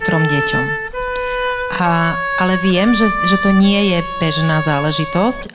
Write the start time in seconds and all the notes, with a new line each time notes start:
0.00 A4
0.93 B4
1.82 C#5
2.73 D5
3.62 C#5